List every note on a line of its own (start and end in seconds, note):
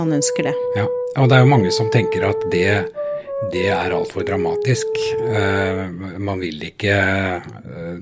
0.00 1.17 B4
1.17 2.94 A4
2.94 3.24 D5
3.24 3.53 C#5
3.53 3.80 B4
3.80 4.10 A4
4.15 4.70 G#4
4.70 5.88 A4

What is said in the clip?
man ønsker det. Ja, og det er jo mange som tenker at det det er altfor dramatisk. Man vil ikke